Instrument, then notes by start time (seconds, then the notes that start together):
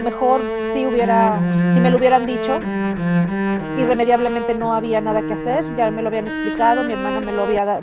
cello
0.00 A3
1.00 G3
1.32 F3
1.98 A#3
2.28 A3
2.63 G3
2.97 F3
3.28 G3
3.59 D#3
3.94 A#3
4.62 D#3
6.26 D#4
6.58 D4
6.90 C4
7.23 A#3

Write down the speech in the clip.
mejor si hubiera, si me lo hubieran dicho, irremediablemente no había nada que hacer, ya me lo habían explicado, mi hermana me lo había